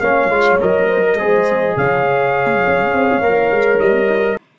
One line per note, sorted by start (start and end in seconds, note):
0.00 0.29 A#3
0.00 0.30 C#4
0.00 0.87 C#5
0.00 0.58 F5
0.29 0.58 G#3
0.29 0.59 F4
0.60 1.14 F#3
0.60 1.18 A#4
0.60 1.77 D#5
0.87 1.02 C5
1.03 1.17 A#4
1.14 1.72 G#3
1.14 3.22 G#4
1.14 1.76 C5
1.76 2.63 C#3
1.76 4.37 C#5
1.76 3.79 F5
2.66 2.93 C#4
2.93 3.21 C4
3.21 3.50 A#3
3.21 4.37 A#4
3.50 3.79 G#3
3.79 4.37 G3
3.79 4.37 D#5